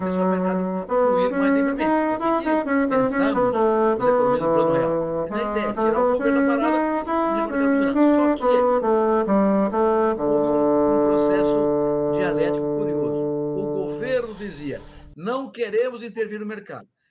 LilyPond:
\new Staff \with { instrumentName = "bassoon" } { \time 4/4 \tempo 4 = 136 fis2 b4 cis'4 | dis'4 e'8 dis'8 cis'8 c'8 cis'8 b8 | a4 b4 e2 | gis4 a8 b8 cis'4 dis'4 |
e'4 cis'4 d'4 b4 | a4 g4 a4 d4~ | d1~ | d1 | }